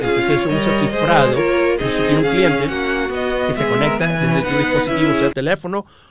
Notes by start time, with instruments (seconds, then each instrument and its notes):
0.00 cello C#4, viola F4, violin G#4 F5
0.28 violin C#5
0.48 cello G3, viola A#4, violin D#5
0.91 cello G#3, viola G#4, violin C5
1.32 cello A#3, viola F4, violin A#4 C#5
1.77 cello C4, viola D#4, violin G#4 D#5
2.22 viola C#4, cello C#4, violin F5
2.67 cello A#3, violin F#4 F#5
3.08 viola B3, cello B3, violin D#5
3.56 cello G#3, violin G#4 E5
3.78 violin A#4
3.99 cello E3, violin B4 G#5
4.21 viola C#4
4.43 cello B3, viola D#4, violin F#5
4.86 cello C#4, viola E4, violin E5
5.10 violin G#4